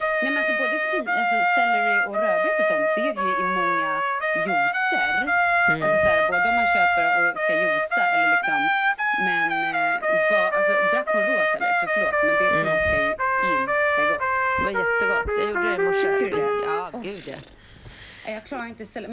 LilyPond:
\new Staff \with { instrumentName = "trumpet" } { \time 4/4 \tempo 4 = 114 dis''2 f''2 | dis''2 cis''2 | dis''8 f''8 fis''4 f''4 dis''4 | f''2 dis''4 f''4 |
g''4 gis''4 g''8 f''8 dis''4 | d''4 dis''4 f''8 dis''8 d''4 | dis''4 c''4 d''4 c''4 | ais'4 gis'8 f'8 g'4 gis'4 | }